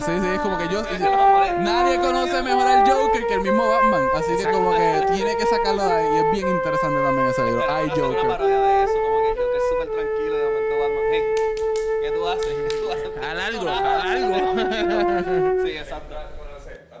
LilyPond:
\new Staff \with { instrumentName = "flute" } { \time 4/4 \tempo 4 = 122 d'2 g'4 f'4~ | f'4 g'4 a'8 ais'8 c''4~ | c''8 ais'8 a'4 g'8 ais'4 a'16 g'16 | a'4 c''2. |
b'8 a'8 g'4 a'4 b'4 | a'1~ | a'2.~ a'8. fis'16 | g'8 fis'4. f'4 fis'4 | }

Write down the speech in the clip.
Sí, sí, es como que yo. Nadie conoce mejor al Joker que el mismo Batman. Así que, Exacto. como que tiene que sacarlo de ahí. Y es bien interesante también ese libro. Pero Ay, hacer una Joker. parodia de eso, como que el Joker es súper tranquilo y de momento Batman, hey, ¿Qué tú haces? ¿Qué tú haces? Al algo, al algo. Sí, exacto.